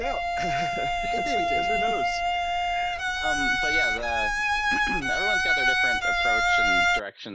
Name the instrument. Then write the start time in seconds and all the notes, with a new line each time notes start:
violin
0.00 F5
2.99 F#5
4.02 G#5
5.01 F#5
6.00 F5